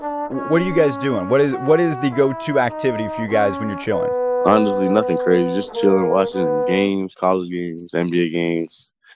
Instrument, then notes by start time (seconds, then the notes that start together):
trombone
0.00 D4
0.31 C#4
1.51 F#4
2.11 E4
2.68 D#4
3.30 C#4
3.87 B3
5.72 A#3
6.30 B3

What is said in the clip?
what are you guys doing? What is what is the go-to activity for you guys when you're chilling? Honestly, nothing crazy. Just chilling, watching games, college games, NBA games,